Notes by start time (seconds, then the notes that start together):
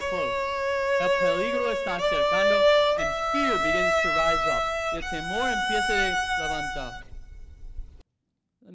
0.00 C#5
1.98 D5
2.98 E5
5.01 F#5